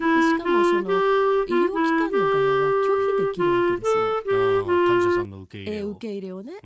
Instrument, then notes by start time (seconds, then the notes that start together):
clarinet
0.00 E4
0.41 F4
0.85 G4
1.47 F4
1.72 E4
2.09 G4
3.36 F4
3.81 A4
4.25 G4
4.64 F4